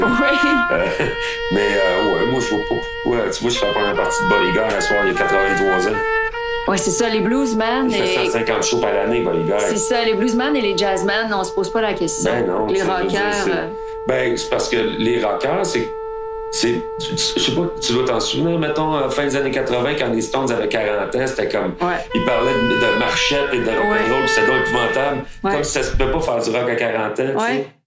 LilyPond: \new Staff \with { instrumentName = "oboe" } { \time 4/4 \tempo 4 = 76 f'4 ais'2.~ | ais'8 c''8 ais'4 gis'8 g'4 a'8 | ais'8 a'2.~ a'8~ | a'1~ |
a'1~ | a'1~ | a'1 | b'2 a'2 | }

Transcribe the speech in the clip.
Oui. Euh, mais euh, ouais, moi, je vois pas pourquoi. Tu vois, je fais la première partie de Bodyguard à soir il y a 83 ans. Oui, c'est ça, les bluesmen. Je fais Et... 150 shows par année, Bodyguard. C'est ça, les bluesmen et les jazzmen, on se pose pas la question. Ben non, les dire, rockers. Ben, c'est parce que les rockers, c'est. C'est je sais pas, tu dois t'en souvenir, mettons, à la fin des années 80, quand les Stones avaient 40 ans, c'était comme. Ouais. Ils parlaient de, de marchette et de rock'n'roll, puis c'était donc épouvantable. Ouais. Comme si ça se pouvait pas faire du rock à 40 ans, tu sais.